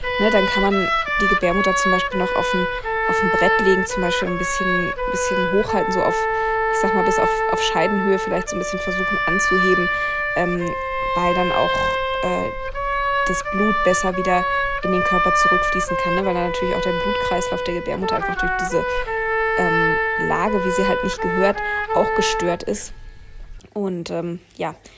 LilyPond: \new Staff \with { instrumentName = "oboe" } { \time 4/4 \tempo 4 = 85 b'4 e''8 d''8 cis''4 b'4 | a'4. b'8 cis''4 b'4 | a'1 | d''2. c''4~ |
c''2 cis''4 d''4 | cis''4 d''4. c''8 b'4~ | b'4. a'16 g'16 fis'8 b'8 a'4~ | a'4 b'4 a'8 gis'8 a'4 | }